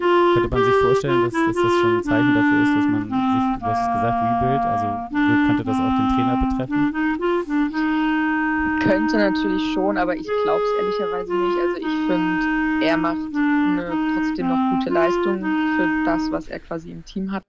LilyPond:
\new Staff \with { instrumentName = "clarinet" } { \time 4/4 \tempo 4 = 117 f'4 g'4 f'8 e'8 f'4 | d'2 c'4 ais4~ | ais2 d'4 c'4~ | c'4 d'8 dis'8 f'8 d'8 dis'4~ |
dis'1 | gis'2 f'4 dis'4~ | dis'2 d'4 dis'4 | c'4 f'4 dis'2 | }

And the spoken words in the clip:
könnte man sich vorstellen, dass, dass das schon ein Zeichen dafür ist, dass man sich, du hast es gesagt, Rebuild, also könnte das auch den Trainer betreffen? Könnte natürlich schon, aber ich glaube es ehrlicherweise nicht. Also ich finde, er macht eine trotzdem noch gute Leistung für das, was er quasi im Team hat,